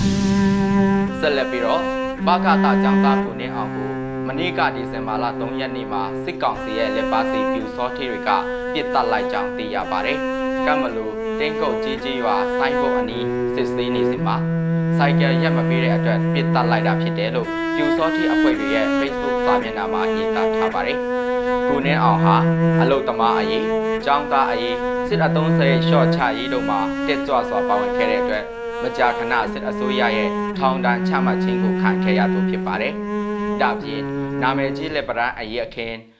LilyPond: \new Staff \with { instrumentName = "cello" } { \time 4/4 \tempo 4 = 55 g4 c'4 g4 c4~ | c2 c'4 b4~ | b4 c'4 a4 b4 | b,4 e2. |
e'8 dis'8 cis'8 b8 a4 b4 | e4 a4 b4 e4 | cis'4 b4 ais4 gis4 | fis2 gis4 cis4 | }